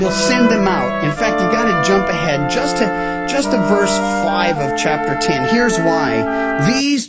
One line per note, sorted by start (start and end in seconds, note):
0.00 1.13 E3
0.00 1.14 G3
0.00 0.60 B4
0.00 1.15 E5
0.61 1.16 C#5
1.15 1.70 D3
1.15 2.31 A3
1.15 2.29 D5
1.15 3.41 F5
1.70 2.27 E3
2.28 3.41 F3
2.28 5.70 D4
2.28 3.42 A4
3.41 4.54 G3
3.41 4.55 A#4
3.41 4.00 E5
4.00 4.26 F5
4.26 4.54 G5
4.54 6.80 A3
4.54 6.25 A4
4.54 5.67 F5
5.69 6.81 C#4
5.69 6.81 E5
6.25 6.81 G4